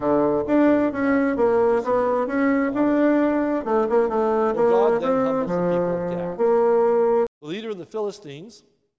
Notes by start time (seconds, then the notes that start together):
0.00 D3
0.47 D4
0.92 C#4
1.36 A#3
1.84 B3
2.26 C#4
2.74 D4
3.64 A3
3.89 A#3
4.08 A3
4.55 A#3
5.01 C4
5.46 F3
6.37 A#3